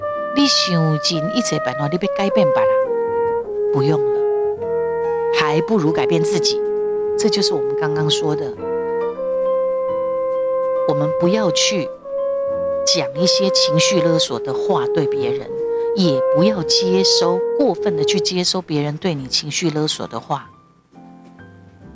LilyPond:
\new Staff \with { instrumentName = "horn" } { \time 4/4 \tempo 4 = 105 d''2 dis''4. cis''8 | c''4 ais'4 gis'2 | ais'2 gis'2~ | gis'2. ais'4 |
c''1~ | c''4 cis''2 c''4~ | c''4 gis'2 ais'4 | c''4 ais'2 gis'4 | }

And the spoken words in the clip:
你想尽一切办法，你要改变别人，不用了，还不如改变自己。这就是我们刚刚说的，我们不要去讲一些情绪勒索的话对别人，也不要接收过分的去接收别人对你情绪勒索的话。